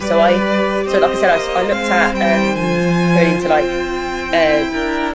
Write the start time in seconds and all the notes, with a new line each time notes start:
0.00 G3 G4 B4 D5
0.84 C4 C5 D#5
1.27 A#3
1.68 G#3 C4 F5
2.13 G3 G5
2.55 F3 F4 G#5
3.41 C4 G5
4.29 E4
4.72 D4 A#4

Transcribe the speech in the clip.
So I, so like I said, I, I looked at um, going into like uh,